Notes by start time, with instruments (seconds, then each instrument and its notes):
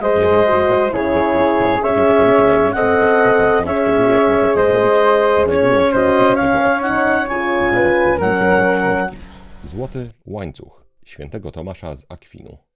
0.00 bassoon G#3, horn G#4, flute C5, clarinet D#5
0.46 horn F#4
0.89 bassoon C#3, horn E4, flute G#4, clarinet C#5
1.81 bassoon C#4, horn G#4, flute C#5, clarinet E5
2.71 bassoon C4, horn A4, flute D#5, clarinet F#5
3.63 bassoon C#4, horn G#4, flute C#5, clarinet E5
4.55 bassoon G#3, flute C5, clarinet D#5
5.45 bassoon C#4, clarinet C#5, flute C#5
5.92 horn F#4, flute C5, clarinet D#5
6.35 horn C#4, flute C#5, clarinet F5
6.81 horn D#4, clarinet F#5
7.27 bassoon C#3, horn F4, clarinet G#5
7.74 flute B4
8.17 bassoon F#3, horn C#4, flute A#4, clarinet F#5